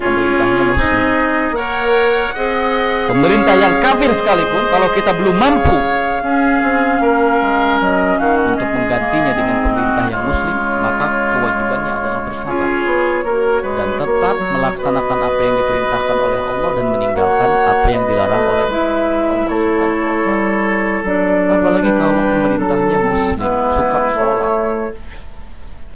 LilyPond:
<<
  \new Staff \with { instrumentName = "flute" } { \time 4/4 \tempo 4 = 77 cis''4 dis''4 fis''2 | f''4 dis''2 f''4~ | f''2 dis''8 f''16 fis''16 dis''4~ | dis''4 cis''2.~ |
cis''2. dis''4~ | dis''4. e''8 fis''4 dis''4 | e''4 cis''2 d''4 | b'4 a'4 b'4 cis''4 | }
  \new Staff \with { instrumentName = "oboe" } { \time 4/4 gis'2 cis''4 dis''4 | cis''4 c''2 cis''4 | gis'4 ais'4. fis'8 gis'4~ | gis'8 fis'8 f'2. |
gis'4 ais'8 b'8 cis''4 b'4~ | b'2 cis''4 b'4~ | b'4 a'2. | g'4 a'4 e'2 | }
  \new Staff \with { instrumentName = "clarinet" } { \time 4/4 f'4 dis'4 ais'4 gis'4~ | gis'1 | cis'2.~ cis'8 ais8 | c'4 gis2. |
f'4 fis'2.~ | fis'1 | e'2. d'4~ | d'4. c'8 b4 a4 | }
  \new Staff \with { instrumentName = "bassoon" } { \time 4/4 cis'4 c'4 ais4 c'4 | cis'4 gis2 cis4 | cis'8 c'8 ais8 gis8 fis8 dis8 gis4 | gis,4 cis2. |
cis'8 b8 ais8 gis8 ais8 fis8 b4~ | b2 ais4 b8 a8 | gis4 a4 g4 fis4 | g4 fis4 gis4 a4 | }
>>